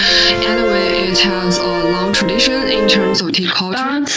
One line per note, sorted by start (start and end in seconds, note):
0.00 1.09 A3
0.00 2.13 F4
0.00 1.06 C5
0.00 1.05 F5
1.06 2.14 A#3
1.06 2.64 A#4
1.06 2.14 D5
2.13 3.18 C4
2.13 3.18 D#4
2.13 3.18 C5
2.66 3.18 A4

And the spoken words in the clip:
Anyway, it has a long tradition in terms of tea culture.